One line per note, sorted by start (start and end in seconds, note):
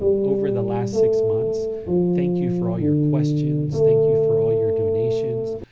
0.00 0.92 G3
0.92 1.86 A3
1.87 2.78 F3
2.78 3.72 D3
3.72 5.60 A3